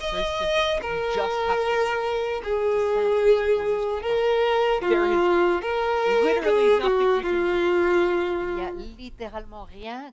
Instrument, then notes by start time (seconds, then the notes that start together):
violin
0.00 D#5
0.81 A#4
2.44 G#4
4.02 A#4
4.81 F4
5.61 A#4
6.43 G#4
6.83 F#4
7.23 F4